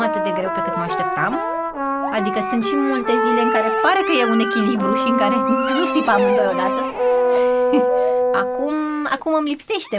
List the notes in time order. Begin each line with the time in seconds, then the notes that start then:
0.00 D#4
0.43 E4
0.88 F#4
1.31 E4
1.74 C#4
2.17 F#4
2.60 G4
3.04 A4
3.93 G4
4.78 C4
6.11 B3
6.49 C4
6.97 B3